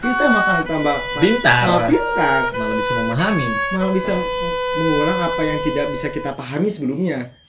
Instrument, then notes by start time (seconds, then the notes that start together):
oboe
0.01 F#4
0.64 B4
1.91 A#4
2.52 B4
3.17 C#5
3.79 B4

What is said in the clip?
kita makan tambah Pintar. tambah pintar. Malah bisa memahami. malah bisa mengulang apa yang tidak bisa kita pahami sebelumnya.